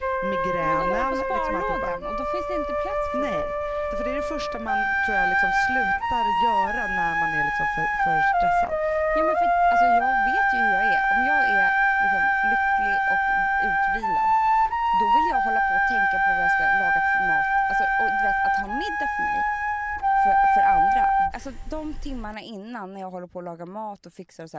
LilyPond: \new Staff \with { instrumentName = "flute" } { \time 4/4 \tempo 4 = 90 c''2. d''4~ | d''2. g''4~ | g''4 ais''4 gis''2 | g''8 f''8 dis''4 f''4 g''4~ |
g''1~ | g''4 a''4 ais''4 g''4~ | g''1 | gis''2 g''2 | }